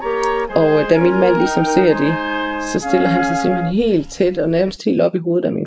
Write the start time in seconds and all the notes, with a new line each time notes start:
0.00 A#3 G4 C#5 A#5
0.47 G#3 G#4 C5 G#5
0.94 C#4 F4 A#4
1.17 A#3
1.38 D#4 G5
1.63 D#3
1.87 G#3 C5 G#5
2.80 C#4 G#4 F5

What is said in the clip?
og øh, da min mand ligesom ser det, så stiller han sig simpelthen helt tæt og nærmest helt op i hovedet af min